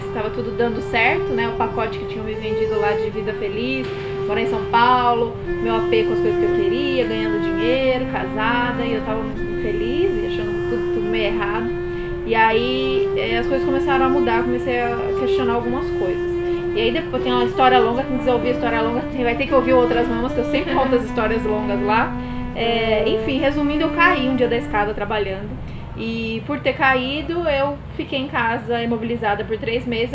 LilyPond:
\new Staff \with { instrumentName = "viola" } { \time 4/4 \tempo 4 = 77 g'2. a'4 | g'2. f'4~ | f'4 e'4 c'2 | f'1 |
g'4 f'2 g'4 | f'2 fis'8 g'8 d'4~ | d'4 e'4 d'8 c'8 b4~ | b4 a4 d'2 | }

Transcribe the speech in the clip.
Se tava tudo dando certo, né? O pacote que tinham me vendido lá de vida feliz, morar em São Paulo, meu AP com as coisas que eu queria, ganhando dinheiro, casada, e eu tava muito infeliz e achando tudo, tudo meio errado. E aí eh, as coisas começaram a mudar, comecei a questionar algumas coisas. E aí depois tem uma história longa, quem quiser ouvir a história longa vai ter que ouvir outras mamas, que eu sempre conto as histórias longas lá. É, enfim, resumindo, eu caí um dia da escada trabalhando. E por ter caído, eu fiquei em casa imobilizada por três meses.